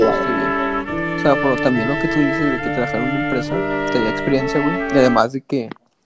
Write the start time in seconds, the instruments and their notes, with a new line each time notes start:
0.00 tuba G3, viola C#4, oboe E4, trumpet A4
0.84 tuba E3, viola D4, oboe A4, trumpet D5
1.30 tuba D3
1.74 tuba C#3, viola E4, trumpet E5
2.57 tuba D3, trumpet F5
2.63 viola D4
3.47 tuba G3, oboe A#4, trumpet E5
4.33 tuba A3, viola C#4, oboe A4
4.78 oboe G4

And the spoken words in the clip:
la. O sea, pero también lo que tú dices de que trabajar en una empresa te da experiencia, güey. Y además de que,